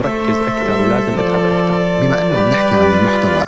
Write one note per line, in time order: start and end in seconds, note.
0.00 0.60 A3
0.00 2.32 A4
0.00 2.31 C5
0.00 1.17 E5
0.62 1.15 G3
1.15 2.30 F3
1.15 3.45 D5
2.31 3.45 G3
2.31 2.90 G4
2.31 3.45 B4
2.90 3.45 F4